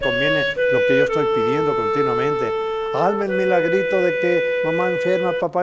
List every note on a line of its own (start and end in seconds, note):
0.01 0.56 C#5
0.56 1.08 B4
1.08 3.26 A4
3.27 5.45 B4